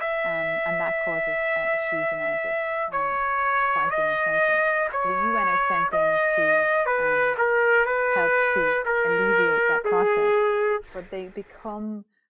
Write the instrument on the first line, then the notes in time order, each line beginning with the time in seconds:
trumpet
0.00 E5
2.92 C#5
3.90 D#5
4.92 C#5
5.92 D#5
6.85 B4
7.38 A#4
7.86 B4
8.85 A#4
9.84 G#4